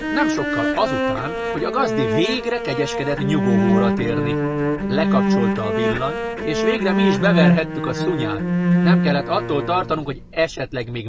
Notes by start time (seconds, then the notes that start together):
0.00 D#4
0.36 D4
0.77 C4
1.19 A#3
1.58 A3
2.37 A#3
3.18 G3
4.00 D3
4.79 G3
5.56 A3
5.97 A#3
6.40 A3
6.79 G3
7.19 F3
7.59 D#3
8.37 F3
9.17 A#2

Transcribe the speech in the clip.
nem sokkal azután, hogy a gazdi végre kegyeskedett nyugovóra térni. Lekapcsolta a villany, és végre mi is beverhettük a szunyát. Nem kellett attól tartanunk, hogy esetleg még